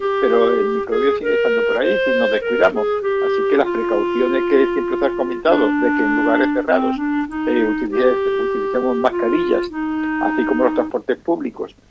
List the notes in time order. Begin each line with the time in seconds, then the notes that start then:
0.00 G4
0.88 G#4
1.21 A#4
1.81 C5
2.41 A#4
2.73 G#4
3.01 G4
3.61 F4
5.47 D4
6.66 C4
6.96 D4
7.27 D#4
7.89 G4
9.09 F4
9.69 D#4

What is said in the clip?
pero el microbio sigue estando por ahí si nos descuidamos. Así que las precauciones que siempre se han comentado de que en lugares cerrados eh, utilicemos mascarillas, así como los transportes públicos